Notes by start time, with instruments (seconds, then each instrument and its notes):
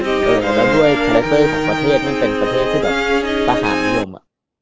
0.00 cello C4, viola D#4, violin G4 D#5
0.24 cello A#3
0.41 cello G#3, violin C5 F5
0.80 cello A#3, viola D4, violin A#4
1.21 cello D#3, viola D#4, violin G5
2.02 cello C4, violin G#4
2.44 violin D#5
2.82 cello C#4, viola C#4, violin F5
3.23 viola D#4, violin D#5
3.63 cello C4, violin G#5